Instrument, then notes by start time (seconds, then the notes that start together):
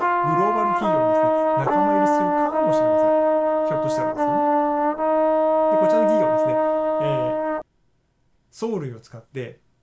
trombone
0.00 F4
0.82 D#4
1.68 D4
2.51 D#4
4.15 D4
4.97 D#4